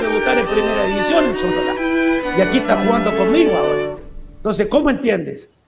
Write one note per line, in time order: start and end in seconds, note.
0.00 0.22 D#4
0.00 0.91 G4
0.00 0.45 A#4
0.00 0.45 G5
0.22 0.43 D4
0.45 0.89 C4
0.45 0.89 D#5
0.45 1.33 A5
0.90 1.33 D4
0.90 1.79 F#4
0.90 1.11 D5
1.11 1.33 C5
1.33 1.76 D#4
1.33 3.07 B4
1.33 1.76 A#5
1.76 2.20 E4
1.76 2.22 E4
1.76 2.20 G5
2.21 2.43 B3
2.21 3.08 D4
2.21 2.63 F#5
2.43 2.65 A3
2.63 3.09 G3
2.63 3.40 E5
3.07 3.52 A3
3.07 3.52 C#4
3.07 3.95 A4
3.43 3.98 D5
3.52 3.96 D3
3.52 3.96 F#4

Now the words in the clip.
debutar en primera división en Sololá. Y aquí está jugando conmigo ahora. Entonces, ¿cómo entiendes?